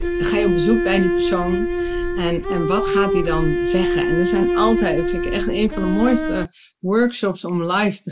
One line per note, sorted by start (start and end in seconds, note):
0.02 2.44 F4
2.44 3.25 G4
3.25 5.68 F4
5.70 6.45 D#4